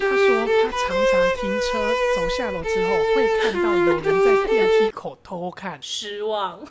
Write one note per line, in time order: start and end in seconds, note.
0.00 0.45 G4
0.45 0.68 A4
0.71 0.90 B4
0.90 1.36 C5
1.36 2.61 B4
2.63 3.53 A4
3.53 3.99 F4
4.03 4.47 G4
4.47 4.90 A4